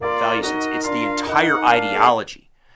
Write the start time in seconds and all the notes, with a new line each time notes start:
0.00 A#3 F4 A#4 D5
0.42 D#4 F#4 D#5
0.83 D4 F4 F5
1.26 D#4 F#5
1.68 A#3 D4 F5
1.91 G#4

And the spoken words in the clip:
value sets. It's the entire ideology